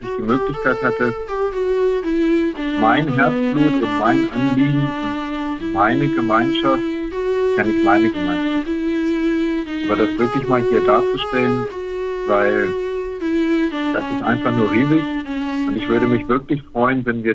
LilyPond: \new Staff \with { instrumentName = "viola" } { \time 4/4 \tempo 4 = 118 fis'8 g'8 a'4. g'8 fis'4 | e'4 d'4 b4 cis'8 d'8 | e'8 cis'8 d'2 e'4~ | e'2 fis'4 e'4 |
d'4 e'2 dis'4 | gis'8 fis'4. gis'4 fis'4~ | fis'2 e'4 d'8 cis'8 | d'2 cis'4 d'4 | }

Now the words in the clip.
ich die Möglichkeit hatte, mein Herzblut und mein Anliegen und meine Gemeinschaft, ja nicht meine Gemeinschaft, aber das wirklich mal hier darzustellen, weil das ist einfach nur riesig. Und ich würde mich wirklich freuen, wenn wir